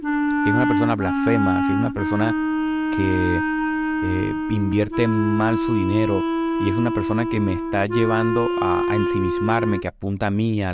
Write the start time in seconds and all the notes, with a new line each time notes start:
0.00 D4
0.96 C#4
1.94 D#4
4.89 E4
7.88 F4